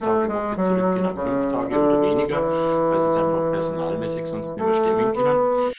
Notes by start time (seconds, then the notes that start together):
0.00 A3
0.28 G#3
0.56 F#3
1.15 C#3
1.69 D3
2.30 E3
4.58 A3
5.14 B3